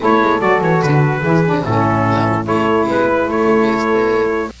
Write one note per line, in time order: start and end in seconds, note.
0.00 0.22 A3
0.00 0.39 E4
0.00 1.21 A4
0.00 0.40 C#5
0.22 0.41 G#3
0.39 0.61 F#3
0.39 1.21 F#4
0.39 0.61 D5
0.61 0.81 E3
0.61 0.81 C#5
0.81 1.22 D3
0.81 1.64 B4
1.21 1.63 E3
1.21 1.44 E4
1.21 1.62 G#4
1.45 1.66 D4
1.64 2.46 A2
1.64 2.44 C#4
1.64 2.46 E4
1.64 2.46 A4
2.44 2.86 A3
2.44 4.49 E4
2.44 2.87 A4
2.44 2.87 C#5
2.86 3.27 G#3
2.86 3.27 B4
2.86 3.30 B4
3.27 4.51 A3
3.27 4.51 A4
3.27 4.51 C#5